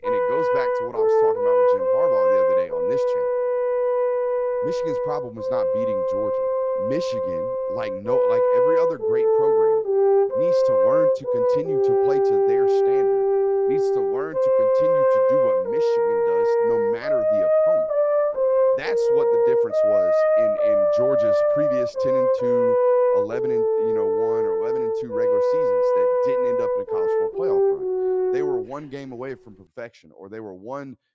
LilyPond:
\new Staff \with { instrumentName = "horn" } { \time 4/4 \tempo 4 = 67 b'4 a'8 b'8 c''4 b'4~ | b'2 c''2~ | c''4 b'4 a'4 g'8 c''8~ | c''8 b'8 g'2. |
c''4. ais'4. dis''4 | d''8 c''8 ais'4 dis''4 d''4~ | d''8 c''8 b'4 a'2 | b'2 a'8 g'8 fis'4 | }